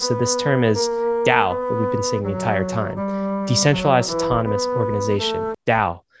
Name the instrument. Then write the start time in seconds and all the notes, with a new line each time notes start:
bassoon
0.00 B3
0.73 A#3
1.47 B3
2.23 F#3
2.95 G3
3.70 F#3
4.06 E3
4.43 B3
5.18 A3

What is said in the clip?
So this term is DAO that we've been seeing the entire time, decentralized autonomous organization, DAO,